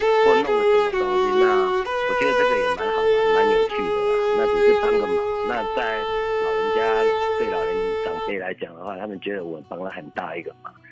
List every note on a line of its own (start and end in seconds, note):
0.00 0.44 A4
0.46 0.92 G#4
0.92 1.85 F#4
1.85 2.77 B4
2.77 3.69 A4
3.69 5.53 G#4
5.56 8.32 A4